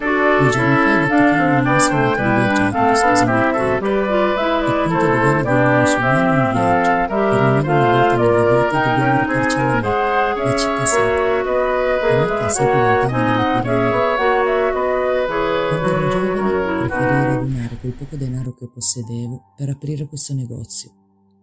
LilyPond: <<
  \new Staff \with { instrumentName = "flute" } { \time 4/4 \tempo 4 = 110 d''4 e''4 f''4 g''4~ | g''4 f''4 e''4 d''4 | e''8 d''8 c''4 d''4 e''4 | f''4 e''4 f''4 d''4 |
g''4 gis''4 fis''4 e''4~ | e''4 dis''4. e''8 fis''4 | gis''8 fis''8 e''4 fis''8 e''8 dis''4 | cis''2. b'4 | }
  \new Staff \with { instrumentName = "oboe" } { \time 4/4 a'2. d''8 c''8 | b'4 a'4 g'8 a'8 b'4~ | b'4 a'4 g'2 | a'4 ais'4 c''4 ais'4~ |
ais'4 gis'8 ais'8 c''4 cis''4~ | cis''4 b'2 cis''4 | dis''4 cis''2 b'4~ | b'2 ais'4 fis'4 | }
  \new Staff \with { instrumentName = "clarinet" } { \time 4/4 fis'4 e'4 d'2 | e'8 d'8 c'8 d'8 e'8 fis'8 g'8 f'8 | e'2 d'4 c'4~ | c'4 g'4 f'2 |
dis'2 gis'2 | fis'2 gis'4 fis'4 | dis'4 gis'4 fis'2 | gis'4 fis'4. e'8 dis'4 | }
  \new Staff \with { instrumentName = "bassoon" } { \time 4/4 d'4 cis'4 d'8 c'8 b8 a8 | g4 a8 b8 c'4 g4 | gis4 a4 b4 c'4 | f4 g4 a4 ais4 |
dis'8 cis'8 c'4 gis4 cis'4 | ais4 b4 ais8 gis8 ais4 | c'4 cis'8 b8 ais4 b4 | e4 fis4 fis,4 b,4 | }
>>